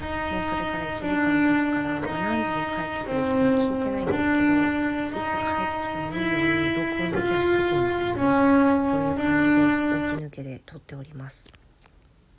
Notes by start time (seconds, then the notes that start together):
0.00 D#4
1.01 D4
2.05 D#4
3.06 C4
4.10 D4
5.12 D#4
6.11 E4
7.15 F4
8.15 C#4
9.17 D4